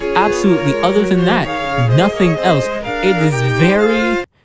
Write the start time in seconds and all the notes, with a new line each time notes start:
0.00 C#4 F4 G#4 C#5
0.24 B3
0.45 A#3 A#4
0.70 G#3
0.94 F#3 F#4
1.15 F3 C5
1.42 D#3 G#4 C#5 F5
1.63 C#3
1.88 G#3 C5 D#5
2.10 A#3 C#5
2.36 C4 C5
2.64 G#3
2.80 D4 A#4 F5
3.06 A#4
3.17 G#4
3.31 D#4 G4 G5
3.57 C5
3.77 F4 G#4 F5
4.02 F4